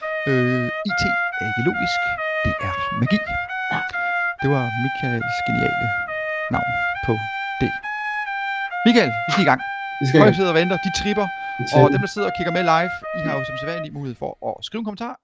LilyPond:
\new Staff \with { instrumentName = "trumpet" } { \time 4/4 \tempo 4 = 138 dis''2 f''4 fis''4 | f''4 dis''4 cis''4 dis''8 f''8 | fis''4 f''4 g''2 | f''2 dis''4 f''4 |
g''2 gis''4 g''4 | f''2 g''2~ | g''1 | f''2 dis''2 | }